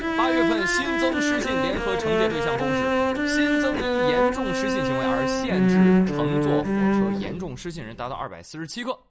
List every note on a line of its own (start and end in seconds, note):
0.00 0.58 E4
0.58 0.84 F4
0.84 1.12 E4
1.12 1.41 D4
1.43 1.72 C4
1.76 2.02 A#3
2.02 2.30 A3
2.30 2.59 A#3
2.59 3.15 C4
3.15 3.73 D4
3.80 4.33 B3
4.33 5.48 C4
5.49 6.07 F#3
6.07 6.63 D3
6.63 7.21 G3